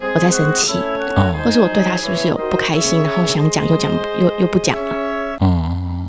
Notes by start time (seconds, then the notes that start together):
0.00 G#3 C4 G#4
0.31 F#4
0.66 A3 C#4 E4 C#5
0.98 F#4
1.32 G#3 D#4 G#4 C5
1.70 F#3
2.00 E3 E4 C#5
2.34 D#3 F#4 C5 D#5
2.68 C#3 G#4 C#5 E5
3.36 G#3 C5 D#5
4.71 C#4 C#5 E5